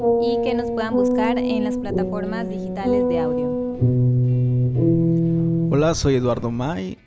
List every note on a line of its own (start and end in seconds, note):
0.00 0.91 A#3
0.91 1.86 B3
1.92 2.83 F#3
2.83 3.78 B3
3.80 4.75 B2
4.78 5.73 E3